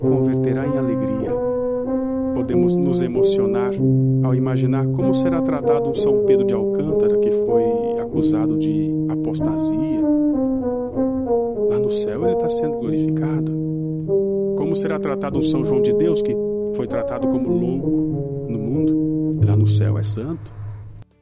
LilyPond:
\new Staff \with { instrumentName = "tuba" } { \time 4/4 \tempo 4 = 96 c4 c'4 b4 c'4 | f4 g4 c2 | c'4 ais8 gis8 g4 gis4 | ais4 dis2 dis'4 |
d'8 c'8 b8 c'8 ais8 gis4 ais8~ | ais8 dis2 g4.~ | g8 dis8 gis2 cis'8 c'8 | f8 dis8 cis4 dis4 gis,4 | }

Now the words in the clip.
converterá em alegria. Podemos nos emocionar ao imaginar como será tratado um São Pedro de Alcântara que foi acusado de apostasia. Lá no céu ele está sendo glorificado. Como será tratado um São João de Deus que foi tratado como louco no mundo e lá no céu é santo?